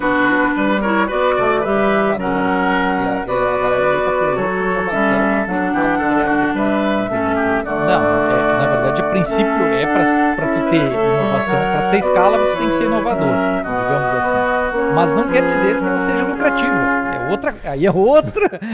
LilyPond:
<<
  \new Staff \with { instrumentName = "flute" } { \time 4/4 \tempo 4 = 110 b'4. cis''8 d''4 e''4 | fis''2 d''2 | cis''4 e''4 fis''2 | e''2 d''2~ |
d''4 e''4 fis''4 e''4~ | e''4 fis''4 d''4 cis''4 | e''4 dis''2 cis''4 | b'4 ais'4 gis'2 | }
  \new Staff \with { instrumentName = "oboe" } { \time 4/4 fis'4 b'8 ais'8 b'8 d''8 b'4 | ais'2 b'2 | a'2~ a'8 g'8 a'8 fis'8 | b'4 a'8 g'8 fis'2~ |
fis'4 a'2~ a'8 b'8 | cis''2 b'2 | ais'4 fis'2. | gis'4 fis'4 f'2 | }
  \new Staff \with { instrumentName = "clarinet" } { \time 4/4 d'4. e'8 fis'4 g'4 | cis'2 fis'2~ | fis'4 cis'4 d'2~ | d'4 cis'4 a2~ |
a4 cis'4 d'4 e'4 | a'4 ais'4 fis'4 e'4 | cis'4 b2 cis'4~ | cis'1 | }
  \new Staff \with { instrumentName = "bassoon" } { \time 4/4 b4 g4 b8 a8 g4 | fis2 b2 | fis4 g4 fis8 e8 d4 | g4 a4 d2~ |
d4 a4 d'4 cis'4 | a8 g8 fis4 b4 e4 | fis4 b,4 b4 ais4 | f4 fis4 cis2 | }
>>